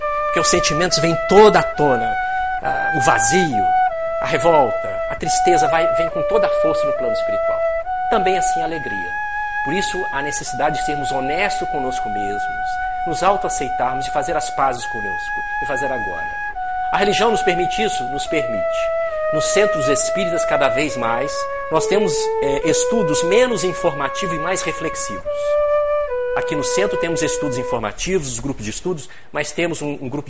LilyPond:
\new Staff \with { instrumentName = "flute" } { \time 4/4 \tempo 4 = 69 d''4 e''4 fis''4 g''4 | fis''8 e''4. fis''8 e''8 d''4 | e''4 fis''4 gis''2 | fis''1~ |
fis''4 gis''2 fis''4~ | fis''4 e''4 dis''4 e''4 | cis''4 a'4 b'4 cis''4~ | cis''4 d''4 b'2 | }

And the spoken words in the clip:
Porque os sentimentos vêm toda à tona. Ah, o vazio, a revolta, a tristeza vai, vem com toda a força no plano espiritual. Também assim a alegria. Por isso, a necessidade de sermos honestos conosco mesmos, nos autoaceitarmos e fazer as pazes conosco e fazer agora. A religião nos permite isso? Nos permite. Nos centros espíritas, cada vez mais, nós temos é, estudos menos informativos e mais reflexivos. Aqui no centro temos estudos informativos, os grupos de estudos, mas temos um, um grupo